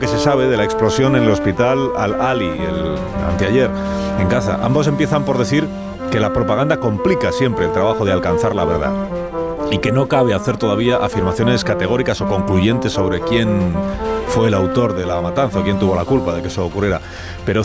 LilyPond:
\new Staff \with { instrumentName = "bassoon" } { \time 4/4 \tempo 4 = 116 d4 a4 d'4 b4 | c'4 fis4 g2~ | g2.~ g8 c'8~ | c'4. b4 a4 c'8 |
ais8 a8 g8 f8 e8 d8 c'8 b8 | gis8 c'8 b8 a8 g8 f4 g8~ | g8 c8 d8 e8 f8 g8 a8 b8 | c'4 f4 g4 c4 | }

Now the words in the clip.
que se sabe de la explosión en el hospital Al-Ali, el anteayer, en Gaza. Ambos empiezan por decir que la propaganda complica siempre el trabajo de alcanzar la verdad y que no cabe hacer todavía afirmaciones categóricas o concluyentes sobre quién fue el autor de la matanza o quién tuvo la culpa de que eso ocurriera. Pero